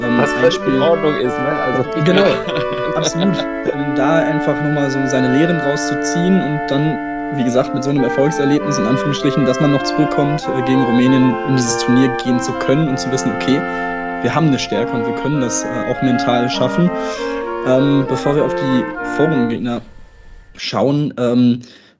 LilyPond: <<
  \new Staff \with { instrumentName = "flute" } { \time 4/4 \tempo 4 = 98 d''4. e''8 fis''4 e''4 | d''4 e''4 fis''2 | f''1~ | f''4 g''4 d''4 e''4 |
f''4 g''4 a''8 g''4.~ | g''8 f''2.~ f''8~ | f''4 dis''4 f''4 dis''4 | cis''4 c''8 cis''16 dis''16 c''4 ais'4 | }
  \new Staff \with { instrumentName = "oboe" } { \time 4/4 a'4 b'8 cis''8 d''4 cis''4 | b'4 a'2.~ | a'1~ | a'4 g'8 a'8 b'4 c''4~ |
c''8 b'8 c''2 d''4 | c''4 a'2. | ais'4. gis'4. ais'8 c''8~ | c''8 ais'4 a'16 g'16 a'4 f'4 | }
  \new Staff \with { instrumentName = "clarinet" } { \time 4/4 fis'4 g'4 a'4. g'8 | fis'4 e'4 d'2~ | d'1~ | d'2 g'2 |
f'4 e'4 f'2 | e'4 c'2. | cis'4 dis'4 cis'4. c'8 | cis'8 f'8 fis'8 c'8 f'8 dis'8 d'4 | }
  \new Staff \with { instrumentName = "bassoon" } { \time 4/4 d'4 g4 d4 a4 | b4 cis'4 d'2 | d1 | d'8 c'8 ais8 a8 g4 c'4 |
d'4 c'8 ais8 a4 ais4 | c'4 f2. | ais4 c'4 cis'4 g8 a8 | ais4 dis4 f4 ais,4 | }
>>